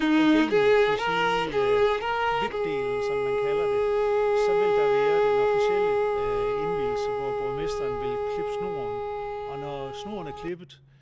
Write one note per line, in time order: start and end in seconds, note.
0.00 0.50 D#4
0.50 0.97 G#4
0.97 1.47 A#4
1.52 2.00 G#4
2.00 2.50 A#4
2.51 10.48 G#4